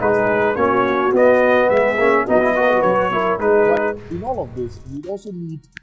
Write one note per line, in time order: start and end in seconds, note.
0.00 0.55 G#3
0.00 0.55 D#4
0.00 0.55 G#4
0.00 0.55 B4
0.55 1.12 A#3
0.55 1.12 C#4
0.55 1.69 F#4
0.55 1.12 C#5
1.12 1.68 B3
1.12 1.97 B3
1.12 1.69 D#5
1.69 1.97 G#3
1.69 2.24 G#4
1.69 2.26 E5
1.97 2.25 A#3
1.97 2.27 C#4
2.24 2.83 B3
2.24 2.41 D#4
2.24 2.53 F#4
2.24 2.81 D#5
2.41 2.55 E4
2.55 3.11 F#4
2.55 3.12 B4
2.81 3.39 F#3
2.81 3.38 C#5
3.11 3.39 E4
3.11 3.40 A#4
3.39 3.95 G#3
3.39 3.96 D#4
3.39 3.97 G#4
3.39 3.96 B4